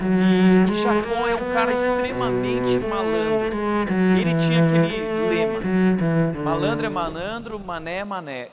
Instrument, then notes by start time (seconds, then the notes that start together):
cello
0.00 F#3
0.68 G#3
1.03 A#3
1.38 B3
2.11 B2
2.81 A3
3.51 G#3
3.89 F#3
4.22 E3
4.90 A3
5.63 F#3
5.99 E3
6.33 D3